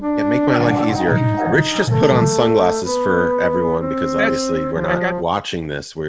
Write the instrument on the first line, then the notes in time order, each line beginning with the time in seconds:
bassoon
0.00 D4
0.93 D#4
1.90 A3
2.84 B3
3.79 C4
4.75 F3